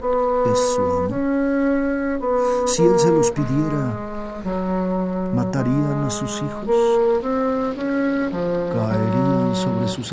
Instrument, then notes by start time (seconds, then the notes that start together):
bassoon
0.00 B3
1.09 C#4
2.20 B3
2.76 A#3
3.35 G#3
4.43 F#3
5.55 G#3
6.66 A#3
7.21 C4
7.75 C#4
8.31 F3
8.88 F#3